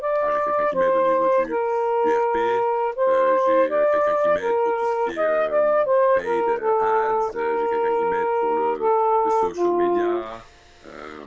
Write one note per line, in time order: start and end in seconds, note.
0.00 0.73 D5
0.73 1.46 C5
1.48 2.94 A#4
2.95 3.68 C5
3.69 4.38 D5
4.38 5.11 A#4
5.16 5.49 D#5
5.49 5.84 D5
5.84 6.21 C5
6.23 6.59 A#4
6.59 7.32 A4
7.33 8.77 A#4
8.77 9.51 A4
9.52 10.25 F4